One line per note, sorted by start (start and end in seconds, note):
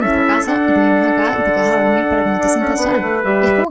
0.00 0.43 C#4
0.00 0.45 E4
0.00 2.79 A4
0.00 0.43 E5
0.45 3.23 D4
0.45 1.29 D4
0.45 3.24 F#5
1.29 2.36 D3
2.38 2.59 D4
2.59 2.76 C#4
2.76 2.97 B3
2.76 3.65 B4
3.02 3.23 A3
3.23 3.65 G3
3.23 3.65 G4
3.23 3.65 E5